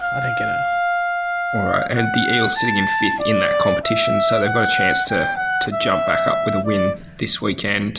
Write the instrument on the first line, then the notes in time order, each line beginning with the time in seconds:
clarinet
0.00 F5
1.94 F#5
2.55 A5
3.18 D5
3.82 E5
4.44 F#5
5.08 G5
5.35 F#5
5.70 E5
6.64 D5